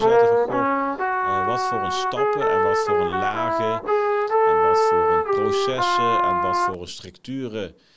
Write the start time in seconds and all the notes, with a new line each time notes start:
0.00 A#3
0.51 C#4
0.99 F#4
2.16 G#4
2.40 A4
2.85 G#4
3.12 F#4
3.35 E4
3.87 G#4
4.30 A4
5.25 G4
5.77 F4